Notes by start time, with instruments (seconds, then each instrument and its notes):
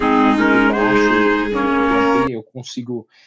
0.00 cello G#3, clarinet C4, violin D#4, trumpet G#4
0.36 clarinet C#4, trumpet A#4
0.72 clarinet D#4, violin G#4, trumpet C5
1.52 cello A#3, clarinet C#4, trumpet C#5
1.89 violin A#4